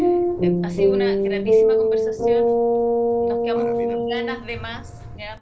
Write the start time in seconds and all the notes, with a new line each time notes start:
0.00 F4
0.39 F3
0.77 G3
1.45 A3
2.19 A#3